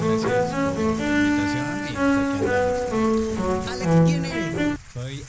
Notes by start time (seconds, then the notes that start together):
0.00 A3
0.27 B3
0.51 C#4
0.75 A3
0.98 D4
1.94 C#4
2.45 B3
2.91 A3
3.36 F#3
3.84 E3
4.30 E4
4.57 D4